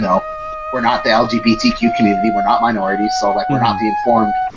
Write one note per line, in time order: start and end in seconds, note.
0.00 1.79 D#5
1.80 2.69 F5
2.75 3.62 F#5
3.62 4.04 G#5
4.04 4.49 F#5